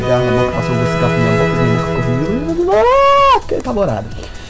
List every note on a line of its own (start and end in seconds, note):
0.00 0.50 B3
0.00 0.51 F#4
0.00 2.52 B4
0.00 0.51 D#5
0.51 2.53 E3
0.51 2.53 G#4
0.51 2.53 E5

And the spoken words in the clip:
cigarro na boca, passou o gosto de cigarro pra minha boca, e minha boca ficou ruim. Ah, fiquei apavorado.